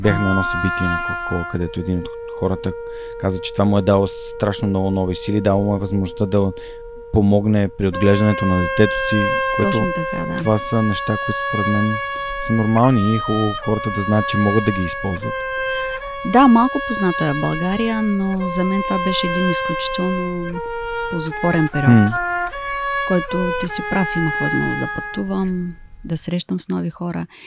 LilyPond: \new Staff \with { instrumentName = "oboe" } { \time 4/4 \tempo 4 = 76 f'2 ais'2~ | ais'1~ | ais'2 c''2~ | c''4~ c''16 cis''2~ cis''8.~ |
cis''16 dis''4 cis''2 c''8.~ | c''16 cis''2. c''8.~ | c''2 ais'4 gis'8 fis'8 | f'8 cis''4 b'8 gis'2 | }